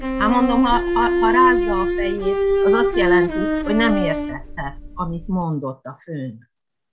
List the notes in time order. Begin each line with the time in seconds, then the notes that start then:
0.00 C4
0.72 F4
2.20 G4
2.93 F4
3.28 D#4
3.64 D4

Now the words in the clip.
Hát mondom, ha, ha, ha rázza a fejét, az azt jelenti, hogy nem értette, amit mondott a főnök.